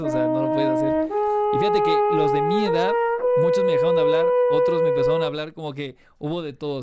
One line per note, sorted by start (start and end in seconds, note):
0.02 1.09 D#4
1.09 2.65 G#4
2.65 3.19 A#4
3.20 5.34 B4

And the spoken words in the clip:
O sea, no lo puedes hacer. Y fíjate que los de mi edad, muchos me dejaron de hablar, otros me empezaron a hablar como que hubo de todo,